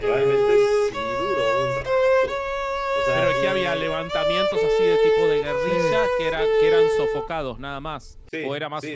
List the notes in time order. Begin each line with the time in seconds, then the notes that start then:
0.00 G#4
0.93 C#5
1.84 C5
2.27 C#5
4.08 D5
4.54 A4
5.45 B4
6.37 A4